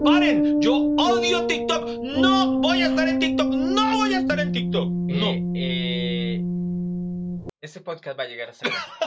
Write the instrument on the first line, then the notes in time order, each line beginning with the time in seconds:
tuba
0.00 D4
1.05 A#3
2.14 C4
4.28 F3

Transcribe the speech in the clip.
Paren. Yo odio TikTok. No voy a estar en TikTok. No voy a estar en TikTok. No. Eh, eh, este podcast va a llegar a sacar.